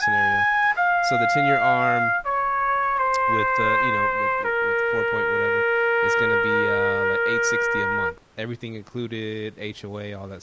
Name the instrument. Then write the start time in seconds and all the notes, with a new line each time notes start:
trumpet
0.00 G#5
0.76 F5
2.24 C#5
2.98 C5
4.44 A#4